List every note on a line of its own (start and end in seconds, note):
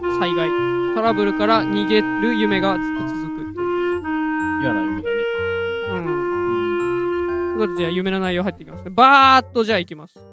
0.00 1.00 F4
1.03 3.53 D#4
3.54 4.00 F4
4.00 5.00 D#4
5.01 6.01 A#4
6.03 8.03 F4